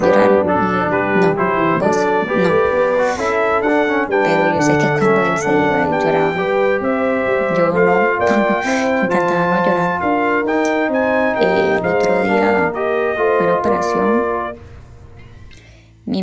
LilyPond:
<<
  \new Staff \with { instrumentName = "trumpet" } { \time 4/4 \tempo 4 = 132 g'4 a'4 b'4 c''4 | d''2. e''4 | fis''4 g''4 fis''4 e''4 | fis''4 g''2 e''4~ |
e''4 f''4 g''2 | a''2 f''4 g''4 | gis''4 g''4 f''2 | dis''2 d''2 | }
  \new Staff \with { instrumentName = "horn" } { \time 4/4 d'2 g'2 | a'4 b'2 a'4~ | a'4 b'4 a'2~ | a'4 g'4 b'4 c''4~ |
c''2 d''4 c''4~ | c''2 ais'2 | c''4 g'4 c''4 ais'4~ | ais'4 c''4 ais'2 | }
  \new Staff \with { instrumentName = "trombone" } { \time 4/4 b4 d'2 e'4 | d'4 g'4. fis'8 e'4 | d'8 cis'8 d'2 cis'4 | d'2 g'2~ |
g'4 f'2 e'4 | f'2. dis'4~ | dis'2. d'4 | g'4 f'2. | }
  \new Staff \with { instrumentName = "tuba" } { \time 4/4 g4 fis4 g4 fis8 e8 | fis4 g8 a8 b4 cis'4 | d'4 g4 d4 a4 | d'8 c'8 b4 g4 c'4 |
g4 a4 ais4 c'4 | f2 d'4 dis'4 | c'4 ais4 gis4 ais4~ | ais4 a4 ais2 | }
>>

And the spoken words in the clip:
llorar? Y él, no, vos, no. Pero yo sé que cuando él se iba, él lloraba. Yo no, intentaba no llorar. Eh, al otro día fue la operación. Mi